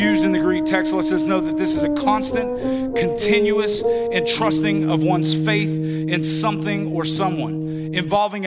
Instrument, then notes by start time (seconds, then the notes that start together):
tuba
0.00 D#4
1.76 D4
2.00 C4
2.30 B3
2.61 C4
2.93 A#3
3.19 G#3
3.79 A#3
4.36 D#3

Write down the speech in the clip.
used in the Greek text lets us know that this is a constant, continuous entrusting of one's faith in something or someone, involving